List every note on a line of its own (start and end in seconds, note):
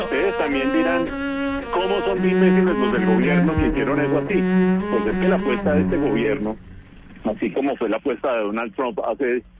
0.00 0.52 A#3
0.52 1.05 C4
1.09 1.62 C#4
1.62 2.16 A#3
2.17 2.68 F#3
2.68 2.94 G#3
2.96 3.23 F#3
3.24 3.47 F3
3.47 3.73 D#3
3.73 4.26 C#3
4.31 4.80 F#3
4.80 5.07 G#3
5.12 5.39 F#3
5.39 5.63 G#3
5.63 5.89 F#2
5.89 6.42 C#3